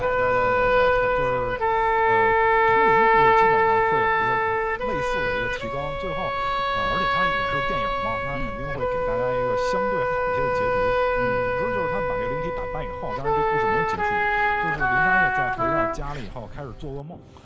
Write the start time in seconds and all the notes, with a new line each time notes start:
0.00 B4
1.59 A4
4.79 B4
5.59 C#5
8.78 B4
13.23 A4
13.97 G#4
14.79 F#4
15.56 E4